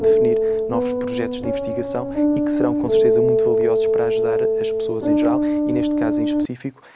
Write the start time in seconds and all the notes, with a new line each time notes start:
0.00 A3
0.71 B3
1.43 C#4
2.14 D4
2.86 A3
5.02 D4